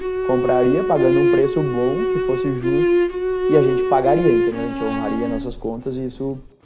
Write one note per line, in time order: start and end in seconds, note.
0.00 0.96 F#4
0.96 1.41 F4
1.41 2.61 F#4
2.62 3.09 F4
3.09 4.04 F#4
4.04 4.52 F4
4.54 5.50 C#4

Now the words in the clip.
compraria pagando um preço bom, que fosse justo, e a gente pagaria, entendeu? A gente honraria nossas contas e isso